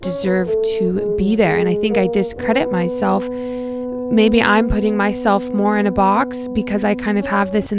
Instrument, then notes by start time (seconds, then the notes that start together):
tuba
0.02 C#4
0.24 B3
0.46 A3
0.95 G#3
1.18 F#3
1.42 G#3
1.89 A#3
2.37 B3
7.19 C#4